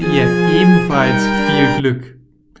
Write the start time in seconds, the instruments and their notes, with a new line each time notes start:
0.00 cello F3, viola F4, violin G#4 G#5
0.89 cello G3, viola D#4, violin A#4 G5
1.37 viola D4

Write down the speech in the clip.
ihr ebenfalls viel Glück.